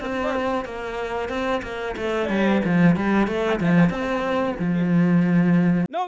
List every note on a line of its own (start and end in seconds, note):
0.00 0.64 C4
0.64 1.29 A#3
1.29 1.61 C4
1.62 1.95 A#3
1.96 2.29 A3
2.29 2.61 G3
2.64 2.96 F3
2.96 3.27 G3
3.27 3.59 A3
3.60 3.89 F3
3.89 4.54 C4
4.59 5.86 F3